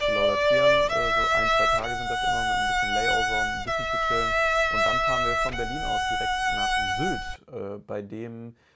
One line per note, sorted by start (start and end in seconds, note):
0.00 0.89 D5
0.89 1.81 E5
1.83 3.67 F#5
3.67 5.51 E5
5.53 7.36 F#5